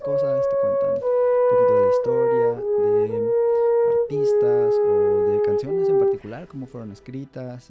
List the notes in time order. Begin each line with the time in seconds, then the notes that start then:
0.00 C#5
1.01 B4
2.03 A#4
2.56 G#4
3.09 A#4
4.09 G#4
5.66 G4